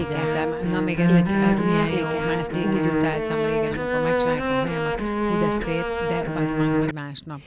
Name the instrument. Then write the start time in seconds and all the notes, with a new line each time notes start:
cello
0.00 A#3
0.63 D#3
0.96 F3
1.26 G3
1.57 G#3
1.87 A#3
2.52 D#3
3.12 A3
3.76 B3
4.38 C4
4.67 A#3
4.99 G#3
5.62 A#3
6.26 D#3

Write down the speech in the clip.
Igen. Na még ez, igen, egy, ez milyen jó, igen, mert ezt igen. úgy utáltam régen, amikor megcsinálják a hajamat, hú, de szép, de az van, hogy másnap